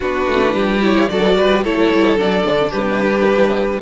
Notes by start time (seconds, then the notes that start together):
0.00 B3 D4 F#4 B4
0.27 A3
0.53 G3 G4
0.81 E4 C#5
1.09 F#3 F#4 A4 D5
1.37 G3 B4
1.63 A3 E4 A4 C#5
1.93 G3
2.16 F#3 D4 D5
2.44 D3
2.70 G3 G4 B4